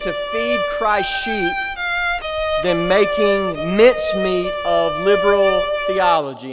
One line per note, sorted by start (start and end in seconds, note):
0.00 0.88 D5
0.89 1.76 G5
1.76 2.20 F5
2.21 2.65 D#5
2.66 3.54 D5
3.54 4.42 D#5
4.42 6.17 D5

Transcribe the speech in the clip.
to feed Christ's sheep than making mincemeat of liberal theology